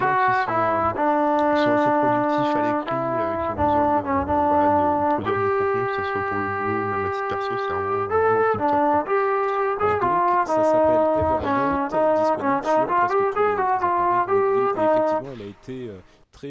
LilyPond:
\new Staff \with { instrumentName = "trombone" } { \time 4/4 \tempo 4 = 126 fis'4 e'4 d'2~ | d'2 e'4. d'8~ | d'8 cis'8 d'2 g'4~ | g'1~ |
g'4 a'4 d'4 g'4~ | g'8 gis'8 f'4 dis'2 | cis'4 dis'4 cis'8 dis'8 f'8 g'8 | gis'8 fis'8 f'4 g'4 dis'4 | }